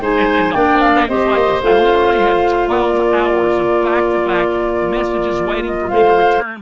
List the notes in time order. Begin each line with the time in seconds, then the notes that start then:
0.00 G#3 D#4 C5 G#5
0.54 A#3 D4 D5 G5
0.80 F5
1.07 C4 G4 C5 D#5
1.34 A#3
1.61 A3 F4 F5
2.68 A#3 A#4 D5
5.65 D#5
5.88 A3 C5 F5